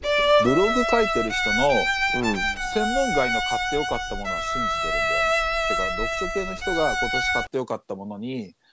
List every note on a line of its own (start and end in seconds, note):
0.03 0.45 D5
0.45 1.29 E5
1.29 1.68 F#5
1.68 2.22 G5
2.23 2.34 A5
2.34 2.56 G5
2.56 4.24 F#5
4.24 6.58 E5
6.61 7.46 F#5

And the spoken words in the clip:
ブログ書いてる人のうん。専門外の買ってよかったものは信じてるんだよね。てか読書系の人が今年買ってよかったものに